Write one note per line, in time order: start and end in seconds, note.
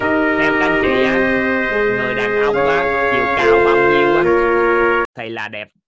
0.00 0.83 D#4
0.00 1.69 G4
0.00 0.82 A#4
0.00 2.53 D#5
0.82 1.69 C4
0.82 2.51 C5
1.69 2.52 G#3
1.69 3.38 G#4
2.52 3.37 C#4
2.52 3.39 C#5
2.52 4.22 F5
3.38 4.22 A3
3.38 5.05 F4
3.38 4.23 C5
4.22 5.05 A#3
4.22 5.05 A#4
4.22 5.05 C#5